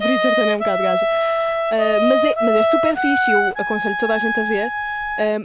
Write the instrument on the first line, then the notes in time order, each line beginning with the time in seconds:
clarinet
0.00 D#5
0.59 E5
1.76 D#5
2.35 E5
2.94 F#5
3.54 G#5